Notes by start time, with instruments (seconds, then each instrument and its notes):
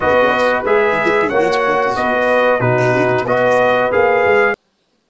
0.00 tuba B3, trombone F#4, horn B4, trumpet D#5
0.64 tuba G#3, trombone G#4, trumpet E5
1.28 tuba A#3, horn C#5, trumpet F#5
1.34 trombone F#4
1.95 tuba B3, horn B4, trumpet D#5
2.60 tuba B2, trombone D#4, horn F#4, trumpet B4
3.24 tuba B3, trombone F#4, horn B4, trumpet D#5
3.91 tuba A#3, trombone G#4, trumpet F5
4.25 tuba G#3